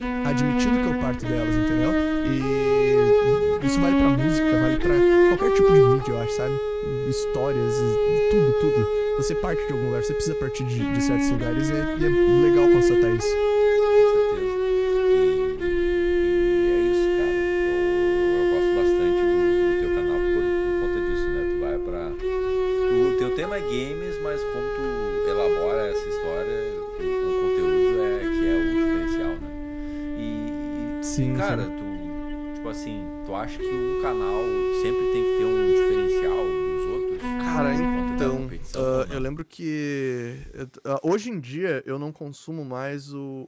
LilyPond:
\new Staff \with { instrumentName = "viola" } { \time 4/4 \tempo 4 = 50 b4 dis'4 gis'4 cis'8 dis'8 | f'8 g'8 gis'2.~ | gis'4 cis'8 dis'8 f'4 gis'4 | fis'4 f'2.~ |
f'2~ f'8 fis'4 gis'8~ | gis'2~ gis'8 fis'4 e'8~ | e'8 d'2.~ d'8 | fis'2. b4 | }